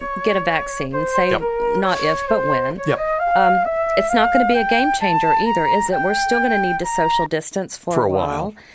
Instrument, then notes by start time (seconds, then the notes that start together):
flute
0.00 C#5
0.92 C5
1.39 A#4
1.83 C#5
2.27 C5
2.77 C#5
2.97 D#5
3.19 F5
3.64 E5
4.09 F5
4.53 G5
5.00 A5
5.44 A#5
5.91 G5
6.83 A#5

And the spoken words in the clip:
get a vaccine, say Yep. not if, but when, yep. um, it's not going to be a game changer either, is it? We're still going to need to social distance for, For a while, while.